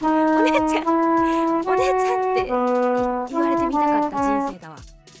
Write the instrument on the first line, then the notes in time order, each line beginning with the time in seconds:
saxophone
0.01 D#4
0.83 E4
1.63 F#4
2.46 B3
3.31 E4
3.70 D4
4.10 C#4